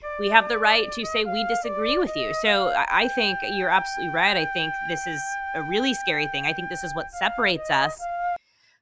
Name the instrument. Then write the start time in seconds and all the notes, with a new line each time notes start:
flute
0.02 D5
1.01 D#5
1.24 F5
1.63 D5
2.04 D#5
2.44 F5
2.86 G5
7.12 F5
7.54 D#5
7.99 F5